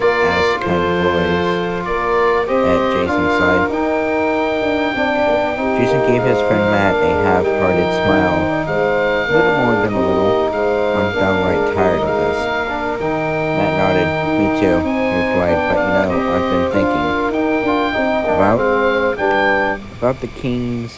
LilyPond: <<
  \new Staff \with { instrumentName = "oboe" } { \time 4/4 \tempo 4 = 97 d''4 c''2 d''4 | dis''4 f''4 g''2~ | g''2 f''2 | g''2 f''2 |
dis''4 f''2 dis''8 f''8~ | f''4 g''2. | gis''4 g''8 f''8 dis''4 f''4 | g''2 f''4 g''4 | }
  \new Staff \with { instrumentName = "horn" } { \time 4/4 ais'4 a'2 ais'4 | c''4 ais'2. | d''4 g'4 c''4 ais'4~ | ais'4. c''16 d''16 c''4 ais'8 gis'8 |
g'4 c''4 ais'2~ | ais'1 | c''4 d''4 c''4. ais'8~ | ais'4 dis''4 c''4 b'4 | }
  \new Staff \with { instrumentName = "trombone" } { \time 4/4 f'1 | g'4 f'4 dis'2 | d'4 dis'2 d'4 | dis'2. d'4 |
dis'2 d'4 dis'4~ | dis'8 d'8 dis'2.~ | dis'4 d'4 g'4 f'4 | dis'8 f'8 dis'8 d'8 c'4 d'4 | }
  \new Staff \with { instrumentName = "tuba" } { \time 4/4 ais4 f2 ais4 | c'4 d'4 dis'4. d'8 | c'8 b8 c'8 ais8 gis8 f8 ais8 gis8 | g8 f8 dis4 gis4 ais4 |
c'8 ais8 gis4 ais8 gis8 g8 gis8 | ais4 dis2 dis'4 | c'4 b4 c'4 d'4 | dis'8 d'8 c'8 ais8 gis4 g4 | }
>>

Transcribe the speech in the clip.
asked kind voice at Jason's side. Jason gave his friend Matt a half hearted smile a little more than a little. I'm downright tired of this. Matt nodded. Me too, he replied, but you know, I've been thinking. About? About the king's